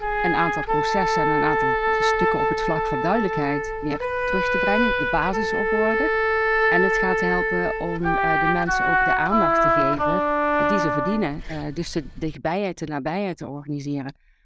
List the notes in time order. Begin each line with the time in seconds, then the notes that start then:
0.00 G#4
0.67 A4
4.00 B4
5.32 A4
8.02 G4
8.66 F#4
9.29 E4
9.98 D4